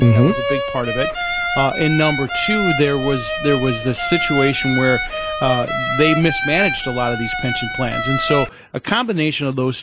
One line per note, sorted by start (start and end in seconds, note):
0.00 0.83 C#5
0.83 1.12 D#5
1.14 1.70 F5
1.70 2.26 F#5
2.28 2.81 F5
2.81 3.95 D#5
3.97 4.52 F5
4.52 5.08 F#5
5.09 5.66 D#5
5.67 6.22 E5
6.22 6.78 G5
6.79 7.90 F#5
7.90 8.47 E5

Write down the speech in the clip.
That was a big part of it. Uh, and number two, there was there was this situation where uh, they mismanaged a lot of these pension plans, and so a combination of those